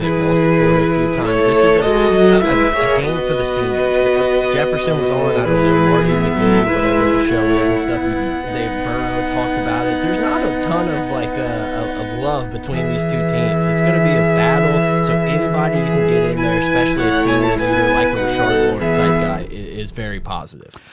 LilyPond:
<<
  \new Staff \with { instrumentName = "violin" } { \time 4/4 \tempo 4 = 99 b'2 cis''4 dis''4 | e''4 dis''2.~ | dis''4 b'4 e''2 | fis''1~ |
fis''1~ | fis''4 e''2.~ | e''2. gis''4 | fis''8 gis''16 a''16 gis''4 fis''4 e''4 | }
  \new Staff \with { instrumentName = "violin" } { \time 4/4 gis'2 a'2 | b'8 cis''8 b'2.~ | b'8 a'8 gis'4. a'8 b'4 | cis''4 b'2.~ |
b'1~ | b'1~ | b'2 gis'4 b'4 | cis''4 b'4. a'8 gis'4 | }
  \new Staff \with { instrumentName = "viola" } { \time 4/4 e'2. fis'4 | e'8 gis'8 fis'2.~ | fis'4 e'4 b4 e'4~ | e'2 dis'2~ |
dis'1~ | dis'4 gis'2.~ | gis'2. e'4~ | e'2 dis'4 b4 | }
  \new Staff \with { instrumentName = "cello" } { \time 4/4 e2 a4 gis8 fis8 | gis8 ais8 b2. | b,4 e4. fis8 gis4 | a4 b2.~ |
b1~ | b4 e2.~ | e1 | a4 b4 b,4 e4 | }
>>